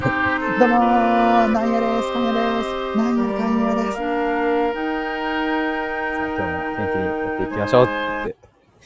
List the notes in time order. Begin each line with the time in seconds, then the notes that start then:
0.00 C4 D#4 G4 C5
0.40 A4
0.77 F4 B4 D5
1.57 G4 C5 D#5
3.15 G3 A#4 D5
3.94 A#3 D4 F5
4.73 D#4 G5
6.72 D#3
7.47 G#3 C5 G#5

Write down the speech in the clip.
どうもー、なんやです、かんやです。なんやかんやです。さあ、今日も元気にやっていきましょうって